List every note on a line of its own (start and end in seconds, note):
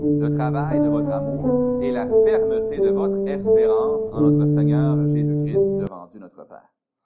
0.00 0.69 D3
0.70 1.04 D4
1.04 1.38 C#4
1.43 2.09 B3
2.09 2.77 A3
2.77 3.44 G3
3.44 4.13 A3
4.16 5.52 D3
5.52 5.87 G3